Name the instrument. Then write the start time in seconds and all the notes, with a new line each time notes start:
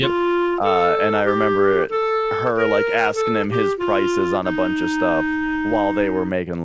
clarinet
0.01 F4
0.61 A4
1.23 G4
1.89 A4
2.56 A#4
3.14 A4
3.49 G4
3.77 F4
4.42 D#4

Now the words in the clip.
Yep. Uh, and I remember her like asking him his prices on a bunch of stuff while they were making